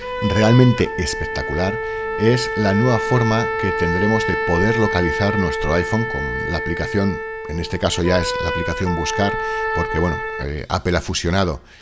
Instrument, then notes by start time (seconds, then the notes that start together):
oboe
0.00 B4
0.83 A4
8.03 B4
8.84 A4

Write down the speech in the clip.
realmente espectacular, es la nueva forma que tendremos de poder localizar nuestro iPhone con la aplicación, en este caso ya es la aplicación Buscar, porque bueno, eh, Apple ha fusionado